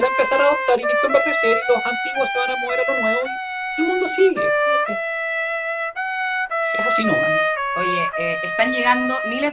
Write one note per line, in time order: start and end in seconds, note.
0.00 0.80 C5
0.82 1.08 D5
1.08 1.61 E5
1.61 2.14 F#5
2.14 2.68 G5
2.69 3.23 E5
3.24 4.32 F#5
4.35 4.85 D5
4.85 5.93 E5
5.95 6.49 F#5
6.50 7.03 E5
7.03 7.56 D#5
7.56 8.10 C#5
8.12 9.43 D#5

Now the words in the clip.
la empezar a adoptar y Bitcoin va a crecer y los antiguos se van a mover a lo nuevo y el mundo sigue. Es, así nomás. Oye, eh, están llegando miles